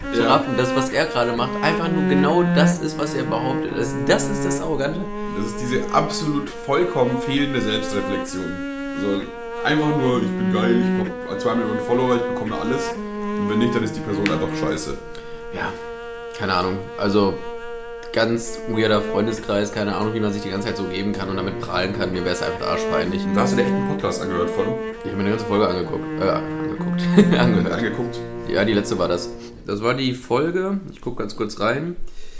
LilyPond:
\new Staff \with { instrumentName = "cello" } { \time 4/4 \tempo 4 = 65 cis'8 c'8 ais8 gis8 fis8 f8 dis4 | cis4 gis2 ais4 | c'4 cis'4 ais4 fis4 | b4. ais8 gis4 dis4 |
ais1 | a4 ais2 ais,4 | ais8 a8 g4 a4 ais4 | dis4 f4 ais,2 | }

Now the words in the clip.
zu ja. raffen, das, was er gerade macht, einfach nur genau das ist, was er behauptet. Das, das ist das Arrogante. Das ist diese absolut vollkommen fehlende Selbstreflexion. So einfach nur, ich bin geil, ich habe zwei Millionen Follower, ich bekomme alles. Und wenn nicht, dann ist die Person einfach scheiße. Ja, keine Ahnung. Also ganz weirder Freundeskreis, keine Ahnung, wie man sich die ganze Zeit so geben kann und damit prahlen kann. Mir wäre es einfach arschpeinlich. Und da hast du dir echt einen Podcast angehört von? Ich habe mir eine ganze Folge angeguckt. Äh, angeguckt. angehört. Angeguckt. Ja, die letzte war das. Das war die Folge, ich gucke ganz kurz rein.